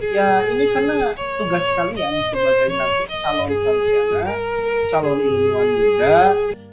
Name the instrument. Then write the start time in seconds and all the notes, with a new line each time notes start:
violin
0.00 G#4
1.16 C#5
1.96 D#5
2.33 C5
2.68 C#5
3.08 D#5
3.48 G#4
4.25 A#4
5.02 G#4